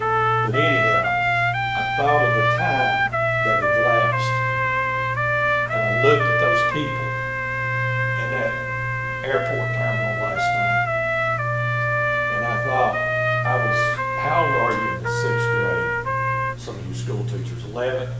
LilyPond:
\new Staff \with { instrumentName = "trumpet" } { \time 4/4 \tempo 4 = 116 a'4 e''4 f''4 g''4 | d''4 g''4 e''4 d''4 | c''2 d''4 e''4 | d''4 c''2.~ |
c''2 e''2 | f''4 e''4 d''2~ | d''4 dis''4 d''4 c''4~ | c''4 ais'2 c''4 | }